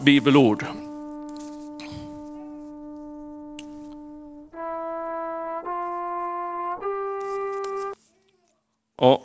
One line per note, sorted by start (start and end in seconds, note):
0.00 4.52 D4
4.52 5.64 E4
5.64 6.77 F4
6.81 7.93 G4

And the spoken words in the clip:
bibelord. Ja,